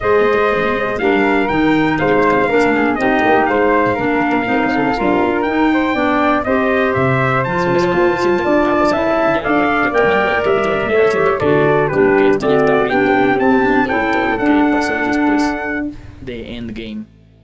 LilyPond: <<
  \new Staff \with { instrumentName = "trumpet" } { \time 4/4 \tempo 4 = 121 dis''2 f''4 g''4 | f''2 dis''4 f''4~ | f''2. g''4~ | g''4 dis''4 e''4 a''4~ |
a''2. f''4 | g''4 e''2 d''4 | b'4 d''4 g''4 a''4 | g''4 fis''2. | }
  \new Staff \with { instrumentName = "flute" } { \time 4/4 c''2 ais'2 | c''4 ais'8 gis'8 g'4 c''4 | ais'4. a'8 ais'4. c''8 | d''4 c''2.~ |
c''4 d''4 e''4 d''4~ | d''2 cis''4 a'4 | g'4 fis'4 g'2 | a'1 | }
  \new Staff \with { instrumentName = "clarinet" } { \time 4/4 gis'2 d'4 dis'4~ | dis'4 d'4 dis'2 | d'4 dis'4 f'4 dis'4 | d'4 g'2 f'4~ |
f'2 e'4 a'4 | ais'2 a'8 g'8 fis'4 | d'4 c'4 d'4 c'8 d'8 | e'4 d'2. | }
  \new Staff \with { instrumentName = "tuba" } { \time 4/4 gis2 g4 dis4 | gis4 ais4 c'8 ais8 gis4 | ais4 c'4 d'4 dis'4 | b4 c'4 c4 f4 |
f'4 d'4 cis'4 d'4 | ais4 g4 a4 d4 | g4 a4 b4 c'4 | cis'4 d'2. | }
>>